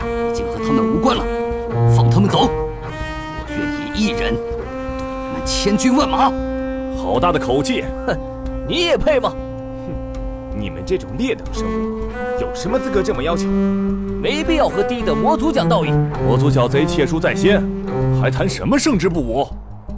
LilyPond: \new Staff \with { instrumentName = "double bass" } { \time 4/4 \tempo 4 = 104 ais4 a4 ais4 ais,4 | dis4 dis'4 d'4 ais4 | c'1~ | c'1~ |
c'1 | a4 b4 c'4 g4~ | g4 c'8 b8 a4 e8 d8 | c4 f4 g4 c4 | }